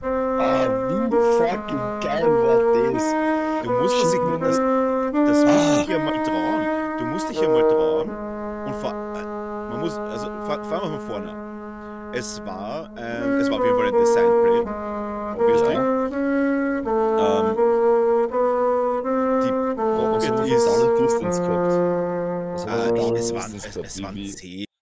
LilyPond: \new Staff \with { instrumentName = "bassoon" } { \time 4/4 \tempo 4 = 82 c'4. ais8 gis4 ais4 | dis'4 b4 c'4 d'4 | dis'2 dis4 gis4~ | gis1~ |
gis2 cis'8 b8 ais4 | gis4 ais8 c'8 cis'4 a4 | ais4 b4 c'4 a4 | ais4 f2 ais,4 | }